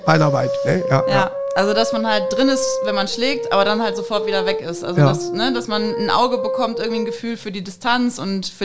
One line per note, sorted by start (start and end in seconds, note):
0.00 0.77 C#5
0.77 1.29 C5
1.29 2.04 C#5
2.04 3.08 C5
3.09 4.12 A#4
4.12 4.63 A4
4.66 5.67 F4
5.67 6.19 A#4
6.20 6.71 C5
6.71 7.22 A#4